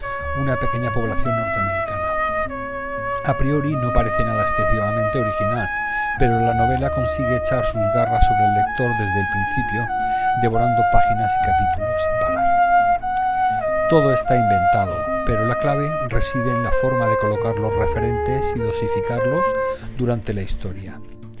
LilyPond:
\new Staff \with { instrumentName = "flute" } { \time 4/4 \tempo 4 = 97 cis''2 e''4 dis''4 | cis''2 dis''2~ | dis''4 gis''4 fis''4 dis''4~ | dis''8 e''8 fis''4 gis''2 |
fis''4 f''4 fis''4 dis''4 | f''4 fis''4 dis''4 f''4 | dis''2 cis''4 c''4 | ais'4 gis'4 ais'4 c''4 | }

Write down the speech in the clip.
una pequeña población norteamericana. A priori no parece nada excesivamente original, pero la novela consigue echar sus garras sobre el lector desde el principio, devorando páginas y capítulos sin parar. Todo está inventado, pero la clave reside en la forma de colocar los referentes y dosificarlos durante la historia.